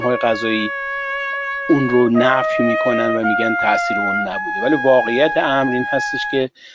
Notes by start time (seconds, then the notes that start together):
0.00 C#5
2.14 D#5
3.22 F5
4.31 G#5